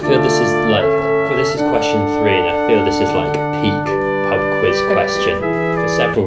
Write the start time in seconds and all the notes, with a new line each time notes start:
0.00 D3 A3 F4 D5
0.78 A3 C#4 A4 E5
1.56 D4 F#5
3.07 D3
3.85 G3 B4 D5
4.64 G4
5.40 E3 G#4 E5
5.76 D5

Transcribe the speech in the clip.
feel this is like this is question three, and I feel this is like peak pub quiz question for several